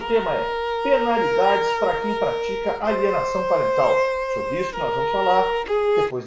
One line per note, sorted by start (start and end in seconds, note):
0.00 2.81 A#4
2.85 4.72 C5
4.72 5.65 A#4
5.67 6.11 G#4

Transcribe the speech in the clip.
tema é penalidades para quem pratica alienação parental. Sobre isso nós vamos falar depois